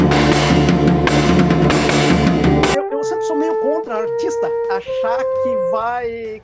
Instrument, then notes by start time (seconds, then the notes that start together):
horn
0.01 F4
2.42 G4
2.89 A4
3.86 A#4
4.86 C5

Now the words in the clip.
Eu, eu, sempre sou meio contra artista achar que vai.